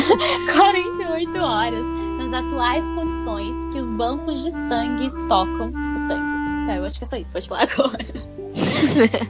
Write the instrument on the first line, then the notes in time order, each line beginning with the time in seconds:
clarinet
0.00 F4
1.22 E4
4.50 D4
5.11 E4
5.71 D4